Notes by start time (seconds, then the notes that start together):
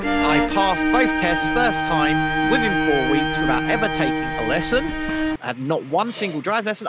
0.00 A#3 D4 A#4 F5
0.48 D#4 G5
1.42 D#3
4.88 D#4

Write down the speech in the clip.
I passed both tests first time within four weeks without ever taking a lesson. I had not one single drive lesson.